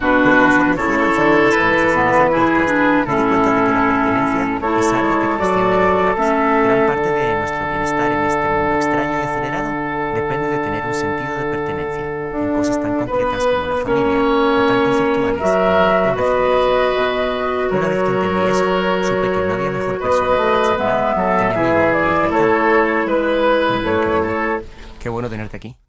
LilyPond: <<
  \new Staff \with { instrumentName = "flute" } { \time 4/4 \tempo 4 = 78 b'4 cis''4 b'2 | a'2 cis''4 d''4 | e''4 fis''2.~ | fis''1~ |
fis''1 | e''4 dis''2 cis''4~ | cis''2 dis''4 e''4~ | e''8 d''8 cis''4 b'4 cis''4 | }
  \new Staff \with { instrumentName = "oboe" } { \time 4/4 fis'4 a'2 gis'4 | e'2 a'2~ | a'1~ | a'1~ |
a'4 b'4 cis''2 | ais'4 b'2 ais'4~ | ais'2 b'4. a'8 | gis'4 a'4 b'4. a'8 | }
  \new Staff \with { instrumentName = "clarinet" } { \time 4/4 d'4 e'4. b8 e'8 d'8 | cis'2 e'4 fis'4 | cis'4 d'2.~ | d'1~ |
d'2 cis'2 | fis'1~ | fis'2. b4 | e'1 | }
  \new Staff \with { instrumentName = "bassoon" } { \time 4/4 b,4 cis8 d8 e2 | a,2 a8 gis8 fis4 | a4 d2.~ | d1 |
d'4 b4 ais2 | fis4 b4 b,4 fis4~ | fis2 b8 a8 gis8 fis8 | e4 a4 gis4 a4 | }
>>